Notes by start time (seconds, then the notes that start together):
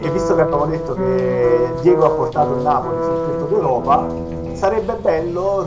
0.00 E3
0.95 F#3
1.40 E3
1.84 D#3
2.33 B2
2.80 E3
3.73 E2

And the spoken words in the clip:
e visto che abbiamo detto che Diego ha portato il Napoli sul tetto d'Europa, sarebbe bello